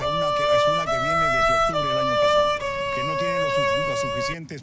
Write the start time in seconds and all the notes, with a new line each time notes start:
0.00 D5
0.86 E5
1.72 D5
2.60 C#5